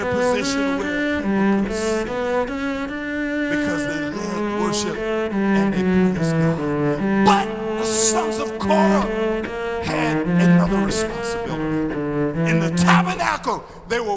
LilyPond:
\new Staff \with { instrumentName = "cello" } { \time 4/4 \tempo 4 = 146 b4 cis'4 d'4 g4 | a4 b4 cis'4 d'4~ | d'2 gis2 | a4 g4 fis4 e4 |
d4 g4 a2~ | a4 g4 a4 ais4 | dis4 f4 g8 a8 ais4 | dis4 d4 e4 f4 | }